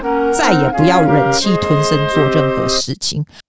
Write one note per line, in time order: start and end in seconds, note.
0.00 0.36 A#3
0.00 0.35 C#4
0.00 0.73 A#4
0.00 0.71 F#5
0.37 0.72 C4
0.37 0.72 D#4
0.71 1.42 C#4
0.71 1.05 F4
0.71 1.06 G#4
0.71 1.40 F5
1.05 1.40 G4
1.05 1.41 A#4
1.41 2.12 G#3
1.41 2.10 G#4
1.41 2.80 C5
1.41 2.81 D#5
2.10 2.81 C4
2.10 2.80 G4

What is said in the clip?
再也不要忍气吞声做任何事情。